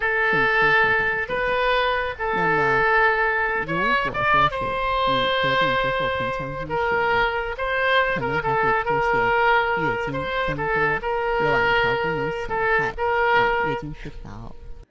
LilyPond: \new Staff \with { instrumentName = "oboe" } { \time 4/4 \tempo 4 = 139 a'2. b'4~ | b'4 a'2.~ | a'8 cis''4 d''4 c''4.~ | c''2.~ c''8 ais'8~ |
ais'4. c''4. ais'8 a'8~ | a'8 ais'2. c''8~ | c''8 a'4 ais'2~ ais'8~ | ais'4 a'4 ais'2 | }